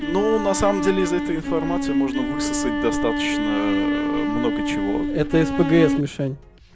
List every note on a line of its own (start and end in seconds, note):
0.00 1.41 D4
1.44 2.12 C#4
2.12 5.29 D4
5.29 6.00 C#4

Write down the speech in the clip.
Ну, на самом деле, из этой информации можно высосать достаточно э, много чего. Это СПГС, Мишань.